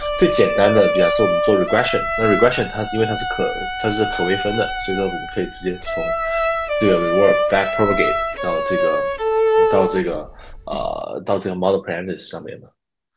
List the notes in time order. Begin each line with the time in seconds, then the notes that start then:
0.00 D5
1.67 E5
2.50 F#5
5.86 E5
6.68 D5
7.51 E5
8.36 C#5
9.17 A4